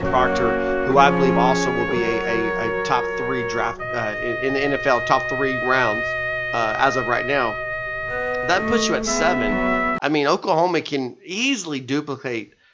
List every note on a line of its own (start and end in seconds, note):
0.00 0.91 F#3
0.00 0.96 A#3
0.00 0.94 C#4
0.00 0.95 F#4
0.93 1.89 F3
0.93 1.91 C#4
0.93 1.89 G#4
0.93 3.78 C#5
1.91 3.80 F#3
1.91 9.05 F#4
1.91 3.77 A#4
3.77 8.08 B2
3.77 9.96 B4
3.77 9.02 D#5
8.08 8.56 B3
8.57 9.04 A3
9.04 9.50 G#3
9.04 9.98 B3
9.04 9.98 E5
9.50 9.98 F#3